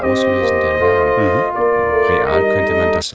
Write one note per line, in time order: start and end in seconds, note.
0.00 0.40 C4
0.00 0.76 G4
0.00 1.50 C5
0.00 1.52 D#5
0.40 0.78 A#3
0.78 1.53 A3
0.78 2.29 F4
1.53 1.90 A#3
1.53 2.64 A#4
1.53 2.26 D5
1.90 2.27 A3
2.26 3.02 G3
2.26 3.02 D#4
2.26 3.01 D#5
2.64 3.02 A4